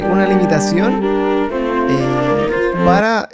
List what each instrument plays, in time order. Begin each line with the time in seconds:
0.00 cello G3, viola A#3, horn D4, flute G4
0.76 viola C4, flute A4
0.99 viola D4, horn G4, flute A#4
1.47 cello A3, viola C4, horn F4, flute C5
1.99 cello A#3, viola D4, flute D5
2.26 horn A#4
2.38 viola D#4
2.49 cello F4, viola F4, flute C5
2.73 cello F3, viola C4, horn A4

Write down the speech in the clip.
una limitación eh, para